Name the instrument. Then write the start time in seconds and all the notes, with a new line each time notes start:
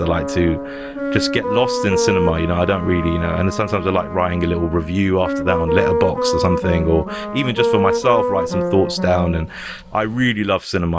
bassoon
0.00 C#3
0.94 C#4
1.40 B3
1.89 A#3
2.33 G#3
5.21 C#4
5.44 B3
5.65 A#3
6.14 B3
6.61 F#3
7.05 G#3
7.55 A#3
8.01 B3
8.49 F3
8.96 F#3